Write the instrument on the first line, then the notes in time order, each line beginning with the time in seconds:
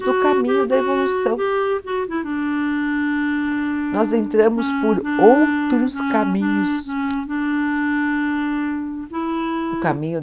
clarinet
0.00 F#4
0.45 G4
0.68 F#4
1.35 G4
1.83 F#4
2.07 E4
2.23 D4
4.54 C#4
5.01 D4
5.91 C#4
6.37 D4
6.83 C#4
7.26 D4
9.10 E4